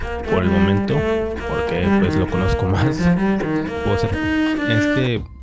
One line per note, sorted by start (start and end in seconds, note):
0.01 0.24 A#3
0.24 0.42 A3
0.42 0.88 G3
0.90 1.36 A3
1.39 1.82 A#3
1.82 2.04 G3
2.05 2.28 D#3
2.29 2.74 A#3
2.75 2.98 D#3
2.99 3.17 F3
3.17 3.40 G3
3.43 3.66 D#3
3.67 4.13 A#3
4.13 4.57 D#4
4.57 5.03 D4